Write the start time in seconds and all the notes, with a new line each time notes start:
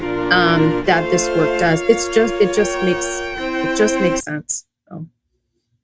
0.00 A#2 D4 F4 A#4
0.84 A3 F4 C5 F5
1.67 A#3 C#5
2.55 G5
3.37 C4 E4 C5